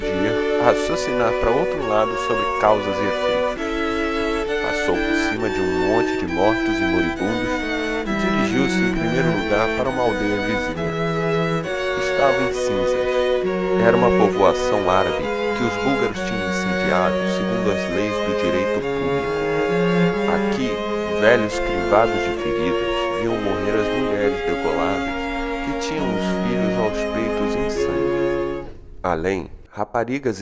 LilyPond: <<
  \new Staff \with { instrumentName = "violin" } { \time 4/4 \tempo 4 = 67 d''2 cis''4 d''4 | e''4 fis''8 g''8 a''4 g''4 | fis''4 e''8 fis''8 g''4 fis''4 | e''4 fis''4 dis''4 cis''4 |
dis''4 f''4 fis''4 dis''4~ | dis''4 f''2 dis''4 | f''4 cis''4 dis''4 f''4~ | f''4 dis''2 cis''4 | }
  \new Staff \with { instrumentName = "violin" } { \time 4/4 a'4 b'4 cis''4 b'4 | a'2 b'2~ | b'1~ | b'4 cis''4 b'4 ais'4 |
b'2 cis''2 | c''4 cis''2 c''4~ | c''4 ais'4 gis'2 | ais'2 gis'2 | }
  \new Staff \with { instrumentName = "viola" } { \time 4/4 fis'1 | e'4 d'8 e'8 fis'4 e'4 | dis'4 e'2 dis'4 | gis'4 fis'2.~ |
fis'4 gis'4 ais'2 | gis'1 | f'2 dis'4 cis'4~ | cis'2 c'4 f'4 | }
  \new Staff \with { instrumentName = "cello" } { \time 4/4 d'4 b4 ais4 b4 | cis'4 d'4 dis'4 e'4 | b8 a8 g8 fis8 e8 a8 b4 | e4 ais4 b4 fis4 |
b8 ais8 gis4 fis2 | gis4 cis8 dis8 f8 g8 gis4 | a4 ais4 c'4 cis'4 | ais4 fis4 gis4 cis4 | }
>>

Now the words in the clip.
de ir raciocinar para outro lado sobre causas e efeitos. Passou por cima de um monte de mortos e moribundos e dirigiu-se em primeiro lugar para uma aldeia vizinha. Estava em cinzas. Era uma povoação árabe que os búlgaros tinham incendiado segundo as leis do direito público. Aqui Velhos crivados de feridas viam morrer as mulheres degoladas que tinham os filhos aos peitos em sangue. Além, raparigas